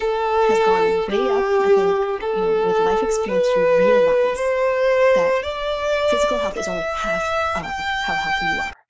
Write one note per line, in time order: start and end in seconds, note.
0.00 1.09 A4
1.10 2.19 G4
2.20 3.28 A4
3.28 4.35 B4
4.35 5.42 C5
5.42 6.52 D5
6.56 7.62 E5
7.62 8.71 G5